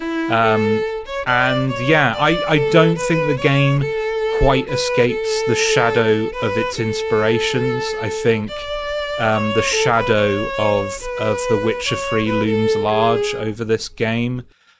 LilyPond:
\new Staff \with { instrumentName = "violin" } { \time 4/4 \tempo 4 = 142 e'4 a'4. cis''8 d''4 | cis''4 d''4 a'4 b'4 | cis''4 a'2 b'4 | a'2. b'4 |
a'1 | d''2 cis''4 a'8 b'8 | cis''2 b'2 | cis''4 b'8 a'4 gis'4. | }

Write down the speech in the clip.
Um, and yeah, I, I don't think the game quite escapes the shadow of its inspirations. I think um, the shadow of of The Witcher Three looms large over this game